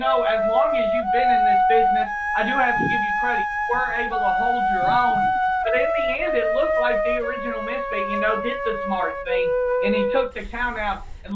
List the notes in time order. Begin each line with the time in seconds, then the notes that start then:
0.00 E5
1.01 F#5
2.03 G#5
4.10 F#5
5.63 E5
6.17 D#5
7.21 C#5
9.26 B4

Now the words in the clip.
know as long as you've been in this business, I do have to give you credit. You were able to hold your own, but in the end, it looked like the original Misfit, you know, did the smart thing and he took the count out and